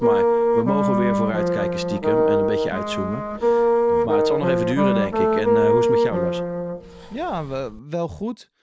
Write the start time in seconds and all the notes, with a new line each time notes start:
0.00 A#3
0.64 G3
1.32 F3
2.01 D#3
2.71 G#3
3.40 A#3
4.07 D#3
4.40 F3
4.75 G3
5.11 A3
5.42 A#3
6.10 F3